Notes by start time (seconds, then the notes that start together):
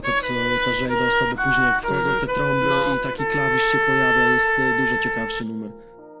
0.03 C#5
0.22 B4
0.89 A#4
1.36 F#4
1.83 A#4
2.27 B4
3.17 A4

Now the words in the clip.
to co ta Jay dostał, bo później jak wchodzą Mhm. te trąby No. i taki klawisz się pojawia, jest e, dużo ciekawszy numer.